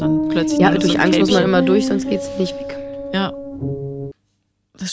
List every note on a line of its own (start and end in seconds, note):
0.00 0.49 D#4
0.49 1.01 D4
1.01 1.27 D#4
1.28 1.53 B3
1.53 2.04 C4
2.04 3.59 C#4
3.61 4.11 C#3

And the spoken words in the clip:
dann plötzlich. Ja, durch so Angst Käppchen. muss man immer durch, sonst geht sie nicht weg. Ja, das